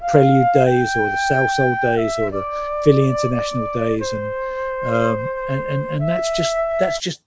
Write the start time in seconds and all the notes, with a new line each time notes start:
0.00 F5
0.64 G5
1.96 E5
2.31 D5
3.99 C5
5.99 E5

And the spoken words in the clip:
Prelude days or the Salsoul days or the Philly International days, and um, and and and that's just that's just